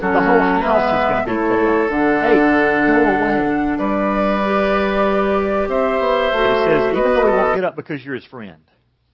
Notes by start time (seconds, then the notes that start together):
0.00 F#3 C#4 F#4 A4
0.59 G#3 B3 B4 E5
1.24 A3 E4 A4 C#5
1.88 D3 D4 F#5
3.78 G3 B4 D5
4.44 G4
5.67 C4 C5 E5
5.99 B3
6.31 A3 F#4
6.93 B3 B4 D#5
7.25 A4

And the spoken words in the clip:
The whole house is going to be in chaos. Hey, go away. But it says, even though he won't get up because you're his friend,